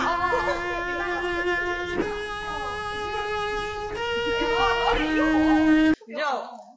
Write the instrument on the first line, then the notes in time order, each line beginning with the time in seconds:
cello
0.00 F4
2.01 G#4
3.96 A#4
4.95 D#4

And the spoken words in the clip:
哦，明白了。我就是真的，哎呦，我就是我就是，哎呀，老脸一红，我觉得特别你知道红。